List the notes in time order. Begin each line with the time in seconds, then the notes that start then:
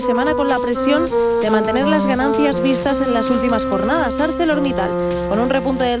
0.00 B3
0.73 C4
1.09 A#3
1.44 A3
1.79 G3
2.18 A3
2.50 F3
2.86 C4
4.50 F3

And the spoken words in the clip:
semana con la presión de mantener las ganancias vistas en las últimas jornadas. ArcelorMittal con un repunte del